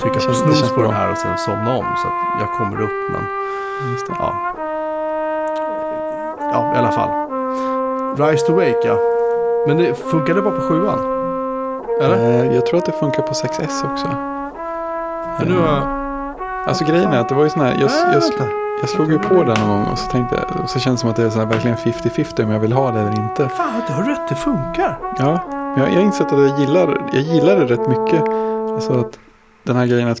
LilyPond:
\new Staff \with { instrumentName = "trombone" } { \time 4/4 \tempo 4 = 66 c'4 e'4 f'4 g'4~ | g'8 f'8 dis'2 d'4 | c'4 ais2 c'4~ | c'4 ais4 dis'4 cis'4 |
e'4 cis'4 fis'2 | gis'4 fis'2 e'4~ | e'4 fis'4 e'4. fis'8 | cis'2 b8 a4. | }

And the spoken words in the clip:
trycka på känns- snooze känns på bra. den här och sen somna om. Så att jag kommer upp. Men Ja, ja. Ja, i alla fall. Rise to Wake, ja. Men det funkar det bara på sjuan? Eller? Eh, Jag tror att det funkar på 6S också. För nu har jag... Alltså grejen är att det var ju sån här, jag, Nej, jag. Jag slog ju på den någon gång och så tänkte jag, så känns det som att det är så här verkligen 50-50 om jag vill ha det eller inte. Fan, du har rätt, det funkar. Ja, men jag, jag har insett att jag gillar, jag gillar det rätt mycket. Alltså att den här grejen att